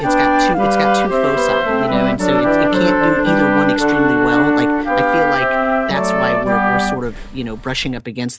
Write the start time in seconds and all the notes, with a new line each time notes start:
0.00 B3 D4 D5 G5
0.53 G3 G4 B4 F5
1.09 C4 C5 E5
1.34 B3
1.65 A3 C4
1.87 G3 B4
2.17 F#3 D4 A4 D5
2.42 E3 G4
2.69 F#3 A4 C5
2.98 D3
3.23 G3 G4 B4
3.77 D3 F#4 A4
4.28 D4
4.84 B3 G4 F5
5.38 C4 E5
5.88 F#3 A3 A4 D5
6.44 G3 B3 G4